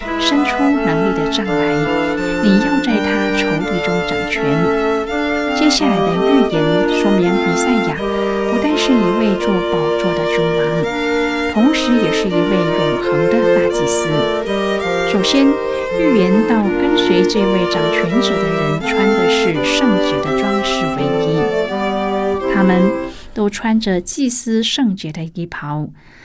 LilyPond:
<<
  \new Staff \with { instrumentName = "violin" } { \time 4/4 \tempo 4 = 83 e''2 f''4 a''4 | g''4 f''4 e''4 f''4 | dis''4 d''8 dis''8 f''4 dis''4~ | dis''4 d''2 f''4 |
dis''4 d''4 c''4 d''4 | dis''8 f''8 c''2 ais'4 | d''4 e''4 f''4 d''4 | e''4 d''2 c''4 | }
  \new Staff \with { instrumentName = "viola" } { \time 4/4 b'4 a'2. | ais'4 a'2. | g'4 f'2 ais'4 | c''4 ais'2.~ |
ais'8 a'8 ais'4 a'4 ais'4~ | ais'2 a'4 f'4 | ais'2 a'4 g'4~ | g'4 a'4 g'2 | }
  \new Staff \with { instrumentName = "clarinet" } { \time 4/4 e'8 b8 cis'4 d'2~ | d'2 cis'4 d'8 c'8 | ais8 c'8 d'4 c'4 g'4 | f'2. d'4 |
dis'4 f'2. | g'2 f'8 dis'8 d'4 | f'4 g'4 c'4 d'4 | c'4. b16 a16 b4 e'4 | }
  \new Staff \with { instrumentName = "bassoon" } { \time 4/4 gis4 a4 d8 e8 f4 | g4 d4 a4 d'4 | g8 a8 ais4 a4 g4 | a4 ais2. |
c'4 d'8 dis'8 f'8 f8 ais8 a8 | g8 f8 dis4 f4 ais,4 | ais8 a8 g4 a4 b4 | c'4 f4 g4 c4 | }
>>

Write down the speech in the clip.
伸出能力的杖来，你要在他仇敌中掌权。接下来的预言说明，弥赛亚不但是一位做宝座的君王，同时也是一位永恒的大祭司。首先，预言到跟随这位掌权者的人穿的是圣洁的装饰为一，他们都穿着祭司圣洁的衣袍。